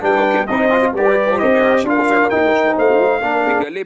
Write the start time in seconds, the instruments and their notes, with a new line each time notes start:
0.00 tuba G3, trombone D4, horn B4, trumpet G5
0.46 tuba C4, trombone D#4, horn C5, trumpet D#5
0.70 trombone F4
0.92 tuba G3, trombone G4, horn B4, trumpet D5
1.38 tuba C4, horn C5, trumpet D#5
1.83 tuba D4, trombone F4, horn A#4, trumpet F5
2.29 trombone D#4, tuba D#4, trumpet G5
2.75 tuba A3, horn C5, trumpet F5
3.21 tuba A#3, trombone D4, horn A#4
3.42 horn G#4